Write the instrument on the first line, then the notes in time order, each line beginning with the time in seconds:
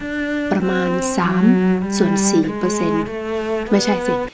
cello
0.00 D4
0.61 C4
1.23 F#3
1.82 G3
2.46 G#3
3.06 A3
3.67 B3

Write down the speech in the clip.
ประมาณ 3 ส่วน4เปอร์เซ็นต์ ไม่ใช่สิ